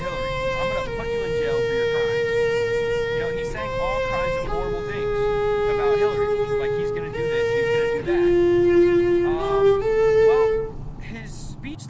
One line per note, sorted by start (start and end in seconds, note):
0.00 0.86 C5
0.86 3.55 A#4
3.57 4.46 C5
4.47 7.14 G#4
7.14 8.03 A#4
8.05 9.39 F4
9.39 9.81 G4
9.81 10.71 A4